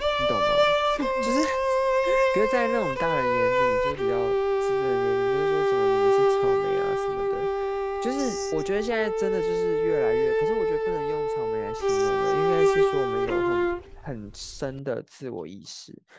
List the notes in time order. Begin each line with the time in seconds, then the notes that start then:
0.00 D5
1.00 C5
2.95 B4
3.97 G4
8.89 A4
11.80 G4
13.30 F4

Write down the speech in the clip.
你懂吗？就是，可是，在那种大人眼里，就是比较资深人眼里，就是说什么你们是草莓啊什么的，就是我觉得现在真的就是越来越，可是我觉得不能用草莓来形容了，应该是说我们有很很深的自我意识，